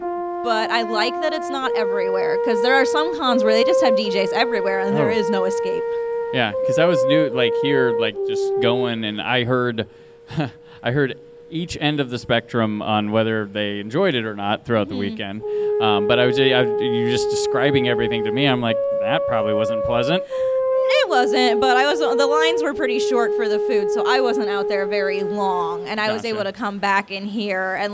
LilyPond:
\new Staff \with { instrumentName = "horn" } { \time 4/4 \tempo 4 = 74 f'2 ais'2 | c''4 ais'2. | c''4 ais'4 g'4 ais'4~ | ais'1~ |
ais'2. gis'4~ | gis'2. cis''4~ | cis''4 c''4 gis'4 ais'4 | gis'1 | }